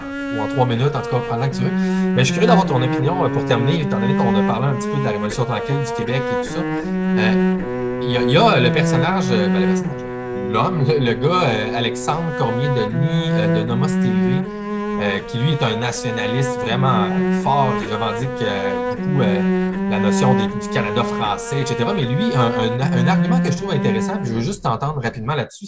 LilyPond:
\new Staff \with { instrumentName = "cello" } { \time 4/4 \tempo 4 = 79 cis'4 ais4 fis4 f8 dis8 | cis4 g4 gis4 ais4 | b8 dis8 fis4 b,4 e4 | fis4 b,2. |
b4 e4 fis4 gis4 | ais4 b4 fis4 gis8 ais8 | b4 fis4 g4 gis4 | ais4 b4 f4 g4 | }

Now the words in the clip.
ou en trois minutes, en tout cas, prends le temps que tu veux. Mais je suis curieux d'avoir ton opinion pour terminer, étant donné qu'on a parlé un petit peu de la Révolution tranquille du Québec et tout ça il y, a, le personnage, euh, ben, le personnage, l'homme, le, gars euh, Alexandre Cormier-Denis euh, de Nomos TV, qui lui est un nationaliste vraiment fort et revendique beaucoup la notion du Canada français, etc. Mais lui, un, argument que je trouve intéressant, puis je veux juste t'entendre rapidement là-dessus,